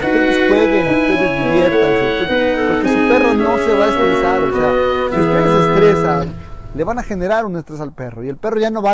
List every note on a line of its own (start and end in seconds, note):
0.00 0.56 D#4
0.00 0.56 F#4
0.00 1.14 B4
0.00 0.55 F#5
0.55 0.84 E4
0.55 2.26 E4
0.55 1.69 G#5
0.86 1.14 D#4
1.14 1.42 C#4
1.14 2.28 C#5
1.42 1.70 B3
1.70 2.26 A3
1.70 2.84 F#5
2.27 2.83 B3
2.27 3.38 D#4
2.27 2.56 B4
2.56 2.84 A4
2.83 3.39 C4
2.83 3.96 G#4
2.83 3.39 G#5
3.38 4.51 C#4
3.38 3.95 C#4
3.38 4.52 E5
3.95 4.52 A#3
3.95 5.09 F#4
4.51 6.21 B3
4.51 5.10 B3
4.51 5.10 D#5
5.10 6.25 E3
5.10 6.26 G#4
5.10 6.23 E5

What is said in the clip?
Ustedes jueguen, ustedes diviértanse, ustedes, porque su perro no se va a estresar. O sea, si ustedes estresan, le van a generar un estrés al perro y el perro ya no va a